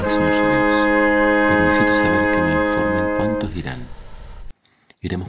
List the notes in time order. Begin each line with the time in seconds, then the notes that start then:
0.00 G#3 D#4 G#4 C5